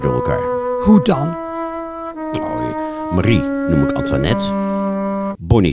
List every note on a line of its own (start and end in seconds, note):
0.00 1.07 B3
1.11 2.14 E4
2.14 3.20 D#4
3.20 4.27 C#4
4.27 5.34 G3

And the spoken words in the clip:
door elkaar. Hoe dan? Oh, Marie noem ik Antoinette. Bonnie